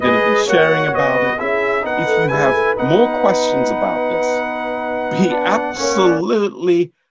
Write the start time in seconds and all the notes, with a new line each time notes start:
0.00 G#3 G#4 B4 D#5
0.45 A#3 F#4 C#5 F#5
0.93 B3 D#5
1.13 B4
1.38 C#4 E4 G#4 E5
1.81 B3 D#4 B4 F#5
2.05 A3
2.28 G#3 E4 G#5
2.52 A3
2.76 B3 D#4 F#5
5.29 D4
5.76 A#3 C#4 C#5
6.01 D5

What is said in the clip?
going to be sharing about it. If you have more questions about this, be absolutely